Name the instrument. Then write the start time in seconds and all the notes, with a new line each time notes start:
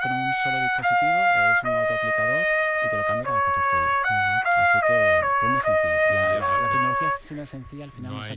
trumpet
0.00 F#5
0.82 F5
1.64 D#5
3.24 C#5
4.04 F#5
4.44 F5
4.82 D#5
5.22 C#5
5.64 D#5
6.40 C#5